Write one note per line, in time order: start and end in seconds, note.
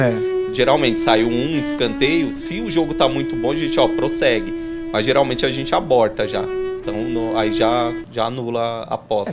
0.00 0.59 F#4
0.61 1.51 E4
1.51 1.81 D4
1.82 2.40 C#4
2.40 6.19 E4
6.19 6.80 F#4
6.83 8.04 E4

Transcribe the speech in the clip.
É. geralmente saiu um escanteio, se o jogo tá muito bom, a gente, ó, prossegue. Mas geralmente a gente aborta já. Então no- aí já, já anula a É aposta.